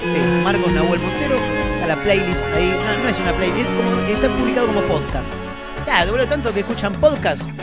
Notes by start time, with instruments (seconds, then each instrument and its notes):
0.00 cello F3, viola F4, violin B4 G#5
0.47 cello F#3, violin A#4 A#5
0.95 cello G#3, viola D#4, violin C5 G#5
1.92 cello C#3, viola C#4, violin G#4 F5
2.39 cello C#4
2.89 cello C4
3.13 cello A#3, violin A#4
3.37 cello G#3
3.60 cello F#3, violin D#5
4.09 cello G#3, viola C4, violin G#4
4.33 violin F#4
4.56 cello C#3, viola G#3, violin F4 C#5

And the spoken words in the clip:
Sí, Marcos Nahuel Montero, a la playlist ahí. No, no es una playlist, es como, está publicado como podcast. Claro, boludo, tanto que escuchan podcast.